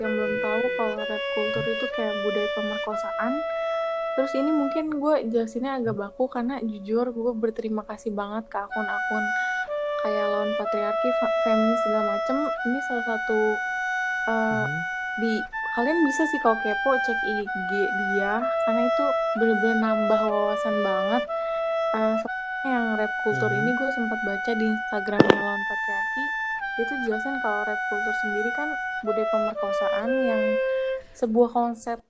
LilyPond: \new Staff \with { instrumentName = "clarinet" } { \time 4/4 \tempo 4 = 62 b'4 cis''4 d''4 e''4~ | e''4 cis''2.~ | cis''4 fis''4 d''4 e''4~ | e''4 fis''2. |
a''4 g''4 fis''4 e''4 | fis''8 e''8 d''4 e''4 fis''4~ | fis''2 a''4. g''8 | fis''2 e''8 d''8 c''4 | }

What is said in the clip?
yang belum tahu kalau rap culture itu kayak budaya pemerkosaan terus ini mungkin gue jelasinnya agak baku karena jujur gue berterima kasih banget ke akun-akun kayak lawan patriarki feminis segala macem ini salah satu eh, Mhm. di kalian bisa sih kalau kepo cek IG dia karena itu bener-bener nambah wawasan banget Eh, soalnya yang rap culture Mhm. ini gue sempat baca di Instagramnya lawan patriarki dia tuh jelasin kalau rap culture sendiri kan budaya pemerkosaan yang sebuah konsep